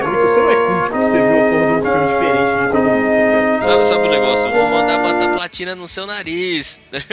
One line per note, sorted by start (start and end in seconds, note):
0.00 0.93 A#3
0.00 0.91 F4
0.00 0.90 A#4
0.00 0.90 C#5
0.91 1.82 C4
0.91 1.80 D#4
0.91 3.61 G#4
0.91 1.82 D#5
1.81 2.70 C#4
1.81 2.71 C#4
1.81 2.73 F5
2.71 3.61 C4
2.71 4.51 D#4
2.71 3.60 D#5
3.60 4.50 G#3
3.60 4.51 C5
3.60 5.38 F5
4.50 5.38 A#3
4.50 5.38 D4
4.50 4.96 A#4
4.98 5.38 F4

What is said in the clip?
É muito... Você não é cult porque você viu a porra de um filme diferente de todo mundo, tá ligado? Sabe, sabe o negócio do vou mandar botar platina no seu nariz?